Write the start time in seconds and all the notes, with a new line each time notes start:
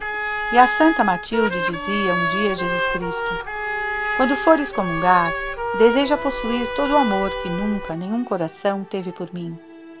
0.00 G#4
1.32 A#4
1.49 C5
1.72 C#5
2.57 C5
3.00 A#4
3.45 G#4
4.72 C#5
5.56 A#4
5.99 B4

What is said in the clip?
E a Santa Matilde dizia um dia a Jesus Cristo: Quando fores comungar, deseja possuir todo o amor que nunca nenhum coração teve por mim.